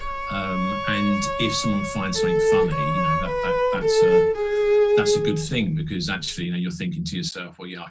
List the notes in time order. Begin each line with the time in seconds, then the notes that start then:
0.00 C#5
2.15 A4
2.71 C#5
3.25 B4
3.81 A4
4.34 G#4